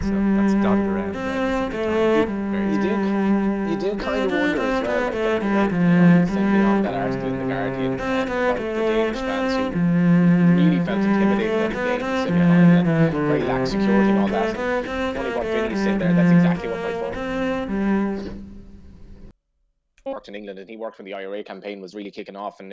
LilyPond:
\new Staff \with { instrumentName = "cello" } { \time 4/4 \tempo 4 = 105 g2 c'4 a4 | g2. c'8 d'8 | c'8 b8 a8 g8 f4 g4 | c2 c'8 b8 a4 |
c'4 f2 g4 | a8 b8 c'8 f4 e8 d8 c8 | g4 a8 b8 c'8 ais8 a8 g8 | f4 ais4 c'4 g4 | }